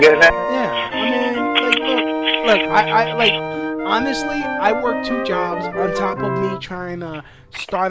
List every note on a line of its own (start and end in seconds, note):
0.00 0.90 A#3
0.00 0.91 F4
0.00 0.88 D5
0.00 0.90 A#5
0.89 1.35 C4
0.89 1.34 D#4
0.89 1.33 C5
0.89 1.34 A5
1.34 1.78 D4
1.34 1.77 F4
1.34 4.39 A#4
1.34 1.77 F5
1.77 4.39 D#4
1.77 2.65 D#4
1.77 3.77 G5
2.65 3.53 D#3
3.53 4.18 D#4
3.78 3.97 F5
3.97 4.62 G5
4.18 4.40 D4
4.39 4.62 C4
4.39 4.83 D4
4.39 5.05 D5
4.62 4.84 B3
4.62 4.84 F5
4.84 5.28 C4
4.84 5.07 D#4
4.84 5.28 D#5
5.05 5.30 G4
5.05 5.48 C5
5.28 5.72 F3
5.28 5.50 G#4
5.28 5.51 D5
5.48 5.72 D4
5.48 5.59 B4
5.48 5.63 D#5
5.60 5.71 A4
5.60 5.71 F5
5.71 6.15 G3
5.71 5.95 G4
5.71 6.18 B4
5.71 6.15 D5
5.95 6.17 F4
6.15 6.59 C3
6.15 6.62 E4
6.15 6.62 G4
6.15 6.60 C5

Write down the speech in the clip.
getting at? Yeah, I mean, like, look, look, I, I like, honestly, I work two jobs on top of me trying to start